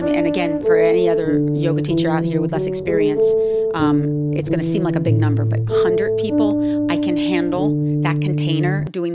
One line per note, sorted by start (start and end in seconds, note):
0.00 0.63 D4
0.63 1.24 A3
1.24 1.87 D3
1.88 2.51 E3
2.52 2.84 F#3
2.86 3.14 G#3
3.14 3.77 A3
3.78 4.41 D3
4.46 5.05 E3
5.05 5.68 A2
5.69 6.28 A3
6.28 7.55 D4
7.55 8.81 D3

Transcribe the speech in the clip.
mean and again for any other yoga teacher out here with less experience um, it's going to seem like a big number but 100 people i can handle that container doing